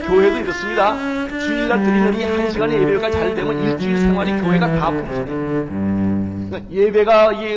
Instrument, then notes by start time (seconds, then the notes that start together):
cello
0.00 E4
0.46 F4
0.87 C#4
1.29 D4
1.71 G3
2.13 A3
2.57 D3
2.94 A3
3.41 D3
3.78 F#3
4.23 G3
4.43 F3
4.62 E3
4.85 D3
5.06 C3
5.26 D3
5.69 G2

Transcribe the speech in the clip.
교회도 이렇습니다. 주일날 드리는 이한 시간의 예배가 잘 되면 일주일 생활이 교회가 다 풍성해. 그러니까 예배가 이